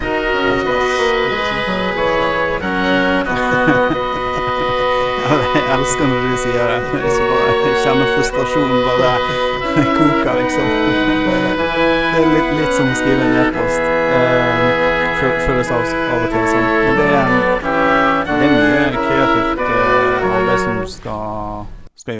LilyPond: <<
  \new Staff \with { instrumentName = "oboe" } { \time 4/4 \tempo 4 = 92 dis''2. cis''4 | fis''4 dis''2.~ | dis''2~ dis''8. cis''4 fis''16~ | fis''8. dis''2 e''4 fis''16~ |
fis''4.~ fis''16 gis''4 fis''4~ fis''16~ | fis''8. e''2.~ e''16 | b'4 cis''4 d''4 e''4 | fis''4 e''4 d''4 cis''4 | }
  \new Staff \with { instrumentName = "oboe" } { \time 4/4 ais'4 b'2. | ais'4 fis'4 b'2~ | b'2~ b'8. cis''4~ cis''16~ | cis''8. b'2~ b'8 ais'8 b'16~ |
b'1~ | b'16 a'8 gis'2.~ gis'16~ | gis'4 a'2 g'4 | fis'8 gis'8 ais'4 b'4 ais'4 | }
  \new Staff \with { instrumentName = "cello" } { \time 4/4 fis'2 gis'2 | cis'4 b4 fis'2~ | fis'1~ | fis'2~ fis'8. e'4 dis'16~ |
dis'4.~ dis'16 e'4. cis'8 dis'16~ | dis'8. b2.~ b16 | e'2 a8 b8 cis'4 | d'4 e'4 fis'2 | }
  \new Staff \with { instrumentName = "bassoon" } { \time 4/4 dis'8 cis'8 b8 ais8 gis8 fis8 e4 | fis4 b,4 b2~ | b2~ b8. ais4~ ais16~ | ais8. b2 cis'4 b16~ |
b16 a8 gis8 fis8 e4 b4 b,16~ | b,8. e2.~ e16~ | e4 a4 fis4 e4 | d4 cis4 b,4 fis4 | }
>>